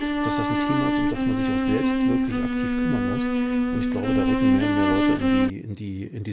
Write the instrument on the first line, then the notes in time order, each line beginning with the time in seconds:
viola
0.00 D4
1.14 C4
2.31 B3
4.03 C4
4.60 D4
5.20 C4